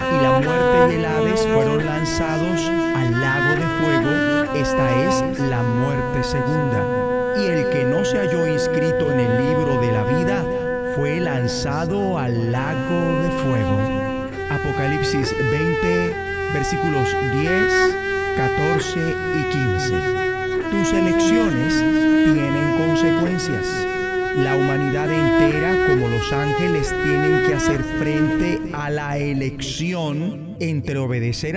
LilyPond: \new Staff \with { instrumentName = "cello" } { \time 4/4 \tempo 4 = 67 c'8 b8 a4 e'4. f'8 | e'8 d'8 c'4 b2~ | b1~ | b2 c'2 |
g'4 a'4 g'4. fis'8 | g'4 fis'2 e'4 | dis'4 e'4 fis'2 | e'8 fis'8 gis'4 fis'8. e'16 dis'4 | }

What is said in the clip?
Y la muerte y el Hades fueron lanzados al lago de fuego, esta es la muerte segunda. Y el que no se halló inscrito en el libro de la vida fue lanzado al lago de fuego. Apocalipsis 20, versículos 10, 14 y 15. Tus elecciones tienen consecuencias. La humanidad entera, como los ángeles, tienen que hacer frente a la elección entre obedecer